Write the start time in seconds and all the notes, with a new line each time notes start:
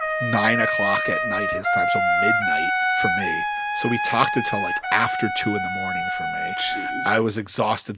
0.00 D#5
1.64 F5
2.41 F#5
3.19 G#5
4.82 F#5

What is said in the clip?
nine o'clock at night his time, so midnight for me. So we talked until like after two in the morning for me. Jeez. I was exhausted.